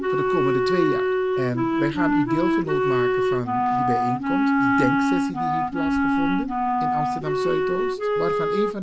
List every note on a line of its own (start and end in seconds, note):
0.00 1.52 F#4
1.54 1.92 E4
1.93 2.25 D4
2.25 2.63 E4
2.65 3.41 F#4
3.43 4.19 B3
4.19 5.32 C#4
5.32 5.70 B3
5.71 6.46 C#4
6.46 7.21 B3
7.21 7.97 F#4
7.97 8.73 G#4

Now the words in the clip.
voor de komende twee jaar. En wij gaan u deelgenoot maken van die bijeenkomst, die denksessie die heeft plaatsgevonden in Amsterdam Zuidoost, waarvan een van